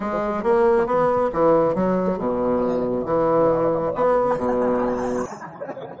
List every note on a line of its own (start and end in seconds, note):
0.00 0.43 G#3
0.43 0.86 A#3
0.86 1.30 B3
1.32 1.74 E3
1.74 2.18 F#3
2.18 3.04 B2
3.04 3.92 E3
3.95 4.37 B3
4.37 5.25 B2